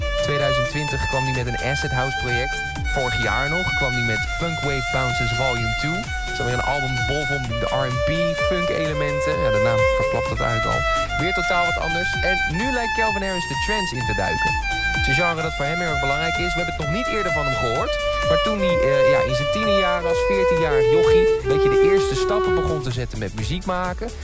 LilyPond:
\new Staff \with { instrumentName = "violin" } { \time 4/4 \tempo 4 = 84 d''4 a''4 g''2 | fis''2 f''2~ | f''8 fis''2 d''4.~ | d''8 c''2 e''4 f''8~ |
f''8 g''4 a''4 ais''4 a''8~ | a''8 g''4 f''2 e''8~ | e''4 d''4 c''4 d''4 | b'4 a'4 g'4 fis'4 | }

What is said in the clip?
2020 kwam hij met een Acid House project. Vorig jaar nog kwam hij met Funk Wave Bounces Volume 2. Dat is alweer een album bol van de R&B, funk elementen. Ja, de naam verklapt dat eigenlijk al. Weer totaal wat anders. En nu lijkt Calvin Harris de trance in te duiken. Het is genre dat voor hem heel erg belangrijk is. We hebben het nog niet eerder van hem gehoord. Maar toen hij uh, ja, in zijn tienerjaren als 14-jarig jochie... een beetje de eerste stappen begon te zetten met muziek maken...